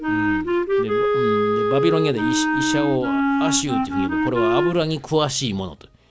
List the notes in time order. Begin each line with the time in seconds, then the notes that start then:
0.00 D#4
0.44 F4
0.66 G4
0.86 G#4
2.14 D#4
2.98 C#4
3.65 C4
3.87 C#4
4.07 D#4
4.32 F4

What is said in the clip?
うん、でうん、でバビロニアで医者をアシューというふうに言えばこれは油に詳しいものと